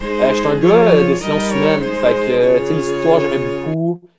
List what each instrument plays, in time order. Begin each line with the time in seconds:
0.00 cello G#3, viola D#4, violin G#4 C5
0.58 cello F3, viola F4, violin C#5
1.20 cello G3, viola D#4, violin A#4 D#5
1.50 violin C#5
1.79 cello G#3, violin G#4 C5
2.41 cello C#3, viola F4, violin C#5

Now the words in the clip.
je suis un gars de sciences humaines. Fait que, tu sais, l'histoire, j'aimais beaucoup.